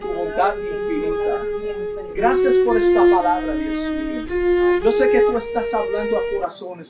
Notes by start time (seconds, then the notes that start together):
0.01 G#4
2.17 F#4
2.68 F4
3.19 D#4
4.28 F4
4.81 G#4
5.36 A#4